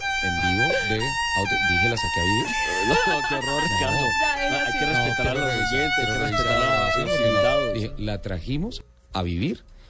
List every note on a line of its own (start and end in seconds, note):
0.00 0.98 G5
0.99 1.44 A#5
1.44 1.93 G5
1.96 2.44 A#5
2.44 3.41 A5
3.41 3.86 A#5
3.86 4.35 A5
4.36 5.33 G5
5.35 6.31 F#5
6.31 7.04 E5
7.06 7.79 D5